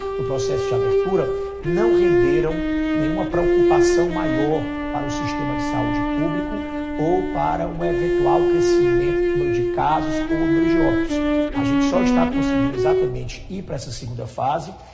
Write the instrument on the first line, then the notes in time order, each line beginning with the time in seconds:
viola
0.00 G4
1.64 F4
2.48 D#4
3.31 F4
4.09 D#4
4.51 D4
7.79 F4
9.89 D#4
10.27 E4
11.08 D4
11.53 C#4
11.93 B3
12.31 C#4
12.73 F#4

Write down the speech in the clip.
do processo de abertura não renderam nenhuma preocupação maior para o sistema de saúde público ou para um eventual crescimento do número de casos ou número de óbitos. A gente só está conseguindo exatamente ir para essa segunda fase